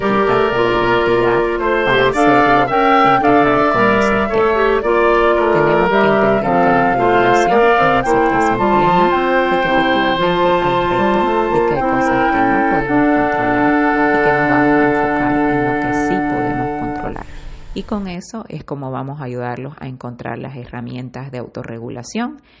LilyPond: <<
  \new Staff \with { instrumentName = "flute" } { \time 4/4 \tempo 4 = 112 d''2. c''4 | f''4 g''4 f''8 e''4.~ | e''4 d''2 e''4 | f''2. g''4 |
a''4 g''2 a''4~ | a''2 g''2 | fis''1~ | fis''1 | }
  \new Staff \with { instrumentName = "oboe" } { \time 4/4 ais'2. c''4 | d''4 e''4 d''2 | cis''4 d''4 ais'2 | a'4 c''4 d''4 c''4~ |
c''1~ | c''2~ c''8 ais'8 a'4~ | a'1~ | a'1 | }
  \new Staff \with { instrumentName = "clarinet" } { \time 4/4 g'4 f'2~ f'8 g'8 | a'4 ais'4 a'4 ais'4 | a'8 g'8 f'2 g'4 | c'4 f'4 ais'4 e'4 |
f'2 e'4 f'4~ | f'2 e'2 | d'1~ | d'1 | }
  \new Staff \with { instrumentName = "bassoon" } { \time 4/4 g8 a8 ais2 a4 | d'4 cis'4 d'4 g4 | a4 ais4 a4 g4 | f4 a4 ais8 c'8 ais8 a8 |
g8 f8 c'4 c4 f4~ | f8 g8 a8 ais8 c'4 cis'4 | d'2 d2~ | d1 | }
>>